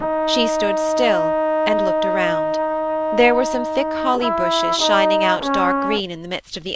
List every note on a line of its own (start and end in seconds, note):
0.00 4.18 D#4
4.21 4.79 E4
4.79 5.39 D#4
5.40 6.00 C#4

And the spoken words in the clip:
She stood still, and looked around. There were some thick holly bushes shining out dark green in the midst of the